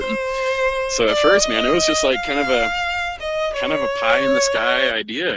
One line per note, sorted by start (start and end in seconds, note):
0.00 1.06 C5
1.07 1.39 D5
1.39 2.10 D#5
2.12 3.18 F5
3.20 3.53 D#5
3.53 4.93 C#5